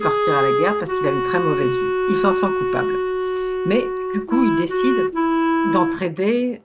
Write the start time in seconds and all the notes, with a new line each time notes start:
0.00 G#4
0.85 F#4
4.27 E4
4.66 F#4
5.12 E4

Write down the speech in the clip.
partir à la guerre parce qu'il a une très mauvaise vue. Il s'en sent coupable. Mais du coup, il décide d'entraider,